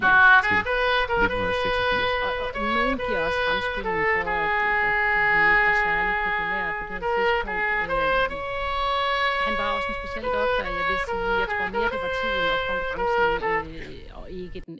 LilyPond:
\new Staff \with { instrumentName = "oboe" } { \time 4/4 \tempo 4 = 141 fis'4 gis'8 b'4 ais'8 b'4~ | b'2 cis''4 b'4~ | b'4 a'4 gis'2~ | gis'1~ |
gis'8 ais'4 gis'4 c''4 cis''8~ | cis''1 | b'4 cis''4 ais'4 gis'8 ais'8 | c''2~ c''8 ais'4 a'8 | }